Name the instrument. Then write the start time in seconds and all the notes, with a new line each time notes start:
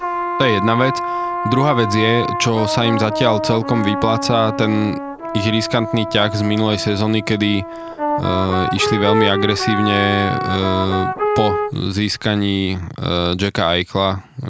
trombone
0.00 F4
2.55 D#4
2.82 C#4
3.07 D#4
3.61 C#4
5.18 E4
7.97 D4
8.22 E4
8.50 F#4
8.79 G#4
9.04 A4
9.31 G4
9.58 F#4
10.61 E4
10.90 F#4
11.18 G#4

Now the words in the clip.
To je jedna vec. Druhá vec je, čo sa im zatiaľ celkom vypláca, ten ich riskantný ťah z minulej sezóny, kedy išli veľmi agresívne uh, po získaní uh, Jacka Eichla